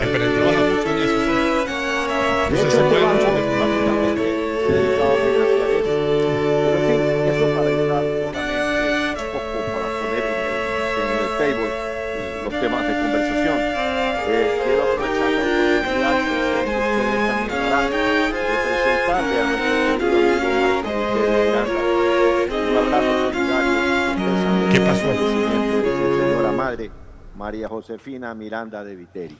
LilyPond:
<<
  \new Staff \with { instrumentName = "violin" } { \time 4/4 \tempo 4 = 72 d''4 e''4 fis''8 e''8 d''4~ | d''4 cis''2 d''4~ | d''2 fis''4 e''4~ | e''2. f''4~ |
f''2 g''2 | gis''4 f''8 g''8 gis''4 fis''4 | f''4 dis''4 cis''4 dis''4 | f''4 dis''2 cis''4 | }
  \new Staff \with { instrumentName = "violin" } { \time 4/4 a'4. b'8 cis''4 b'4~ | b'4 a'2.~ | a'2 d''4 cis''4~ | cis''2. d''4~ |
d''4. c''8 ais'4 c''4~ | c''4 cis''4 c''4 ais'4 | gis'8 ais'8 c''4 ais'4 gis'8 fis'8 | f'4 ais'4 gis'2 | }
  \new Staff \with { instrumentName = "viola" } { \time 4/4 fis'4 e'4 cis'4 fis'4 | e'4. fis'8 g'4 fis'4~ | fis'2 a'2~ | a'1~ |
a'4 gis'4 g'8 f'8 dis'4 | gis'2. cis'8 dis'8 | f'8 fis'8 gis'4 f'4 dis'4 | cis'2 c'4 f'4 | }
  \new Staff \with { instrumentName = "cello" } { \time 4/4 d'4 cis'4 ais4 b8 a8 | gis4 a2 d4~ | d2 d'4 a4~ | a2. d'4~ |
d'8 c'8 ais4 dis'8 d'8 c'8 ais8 | gis4 cis'8 dis'8 f'4 ais8 c'8 | cis'4 gis4 ais4 c'4 | cis'4 fis4 gis4 cis4 | }
>>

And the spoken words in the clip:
Se Emprendimiento. trabaja mucho en eso, sí. De Entonces, hecho, este mucho banco básicamente se dedicaba a financiar eso. Pero en fin, eso para entrar solamente un poco para poner en el, en el table los temas de conversación. Eh, quiero aprovechar la oportunidad que sé que ustedes también la harán de presentarle a nuestro querido amigo Marcos Viteri Miranda un abrazo solidario de pésame ¿Qué por pasó? el fallecimiento de su señora madre, María Josefina Miranda de Viteri.